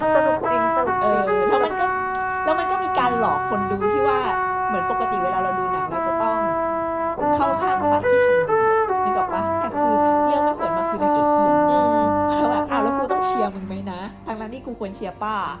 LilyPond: \new Staff \with { instrumentName = "trombone" } { \time 4/4 \tempo 4 = 142 dis'4 e'4 fis'4 gis'4 | fis'1~ | fis'4 gis'4 fis'2~ | fis'2 e'2~ |
e'4 d'8 e'8 fis'8 d'8 b'4 | a'4 fis'4 e'4 d'4~ | d'4 e'4 d'2~ | d'2 cis'4 fis'4 | }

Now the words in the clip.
สนุกจริงสนุกเอจริงอแล้วมันก็แล้วมันก็มีการหลอกคนดูที่ว่าเหมือนปกติเวลาเราดูหนังเราจะต้องเข้าข้างฝ่ายที่ทำดีอะ นึกออกปะแต่คือเรื่องไม่เปิดมาคือนางเอกเฮียอืมแล้วแบบอ้าวแล้วกูต้องเชียร์มึงไหมนะทางนั้นที่กูควรเชียร์ป้า